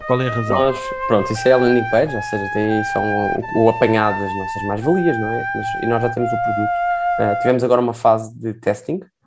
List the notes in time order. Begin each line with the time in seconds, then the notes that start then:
0.00 D#5
0.66 C5
1.34 G5
2.05 G#5
2.69 G5
3.41 A5
4.81 G5
6.17 F5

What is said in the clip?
Qual é a razão? Nós, pronto, isso é a landing page, ou seja, tem um- o, o apanhado das nossas mais-valias, não é? Mas, e nós já temos o produto. Uh, tivemos agora uma fase de testing,